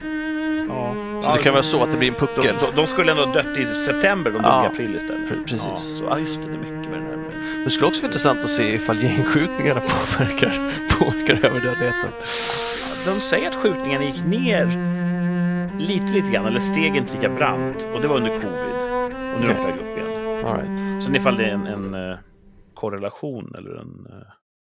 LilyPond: \new Staff \with { instrumentName = "cello" } { \time 4/4 \tempo 4 = 88 dis'4 gis4 dis4 ais4 | c'4 d'4 dis'2 | dis2~ dis8. dis'4 d'16~ | d'8. dis'4 c'4 cis'4 dis'16~ |
dis'8. f'4 ais4 c'4~ c'16~ | c'8. f2~ f16 g4~ | g4 c4 a4 b4 | c'4 a4 g2 | }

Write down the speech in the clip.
Ja. Så det kan vara så att det blir en De, puckel. de, de skulle ändå ha dött i september, de dog Ja, i april istället. pre- precis. Ja, så, ja, just det, det är mycket med det här. Med, Det skulle också vara intressant att se ifall gängskjutningarna påverkar, påverkar överdödligheten. Ja, de säger att skjutningen gick ner lite, lite grann, eller steg inte lika brant, och det var under covid. Och nu är de på väg upp igen. All right. Sen ifall det är en, en eh, korrelation eller en eh,